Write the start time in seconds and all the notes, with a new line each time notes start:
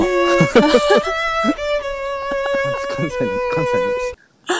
0.00 C#5
0.54 D5
1.02 E5
1.57 D5
1.81 C#5
3.09 B4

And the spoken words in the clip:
えー、関 西なん関西なんです。